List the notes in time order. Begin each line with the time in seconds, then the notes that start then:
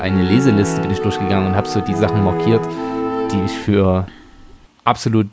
0.00 F#3 C#4 F#4 A4
0.44 E3
0.94 D#3 B3
1.84 E3 E4 G#4
2.74 A2 C4 A4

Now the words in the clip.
eine Leseliste, bin ich durchgegangen und habe so die Sachen markiert, die ich für absolut